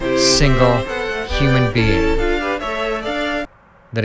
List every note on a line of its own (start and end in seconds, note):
0.00 0.41 C3
0.00 0.44 E4
0.00 0.43 G4
0.00 0.41 C5
0.41 0.85 C4
0.41 0.86 G4
0.41 1.30 C5
0.41 0.85 E5
0.86 1.08 B3
0.86 1.29 A4
0.86 1.29 F#5
1.10 1.27 A3
1.27 1.70 B3
1.27 1.74 G4
1.27 1.73 D5
1.27 1.73 G5
1.74 2.17 C#4
1.74 2.18 E4
1.74 2.39 A4
1.74 2.18 A5
2.17 2.61 D4
2.17 2.40 F4
2.17 2.59 F5
2.40 2.58 G4
2.40 2.59 B4
2.58 3.06 A3
2.58 3.45 A4
2.58 3.01 C#5
2.58 3.02 E5
3.01 3.45 D4
3.01 3.45 D5
3.01 3.45 F5